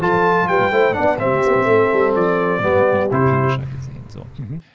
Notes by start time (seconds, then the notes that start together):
0.00 F3 F4 A4 A5
0.47 G3 B4 G5
0.71 A3 E4 C5
0.92 B3 D4 D5 F#5
1.19 C4 G4 E5
1.46 B3
1.64 A3 A4
1.93 G3
2.15 F3 D5
2.62 G3 B3 G4
3.11 C3 E4 C5